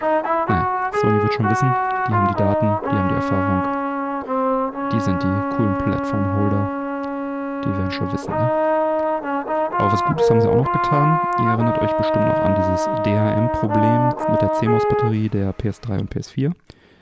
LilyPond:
\new Staff \with { instrumentName = "trombone" } { \time 4/4 \tempo 4 = 127 dis'8 e'8 fis'4 gis'4 fis'4~ | fis'8 f'8 dis'4 cis'2~ | cis'4 c'4 cis'2~ | cis'1~ |
cis'4. dis'2 cis'8 | dis'8 f'4 ais4 f'4.~ | f'8 dis'2.~ dis'8~ | dis'4 d'4 dis'4 gis'4 | }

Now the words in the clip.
Naja, Sony wird schon wissen, die haben die Daten, die haben die Erfahrung. Die sind die coolen Plattform-Holder. Die werden schon wissen, ne? Aber was Gutes haben sie auch noch getan. Ihr erinnert euch bestimmt noch an dieses DRM-Problem mit der CMOS-Batterie der PS3 und PS4